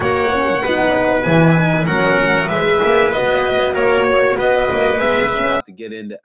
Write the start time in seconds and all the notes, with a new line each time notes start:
0.00 A#3 F#4 C#5 F#5
0.31 C#4
0.62 B3 D#4 B4
1.22 E3 E4 G#5
1.57 D#4
1.86 F#3 C#4 A#4 F#5
2.48 G#3 G#4 B4 E5
2.84 A#3
3.11 B3 F#4 D#5
3.73 A#3 A#4 C#5
4.04 C#5
4.37 B3 B4 D#5
4.71 A#3
4.99 G#3 B3 E5
5.33 C#4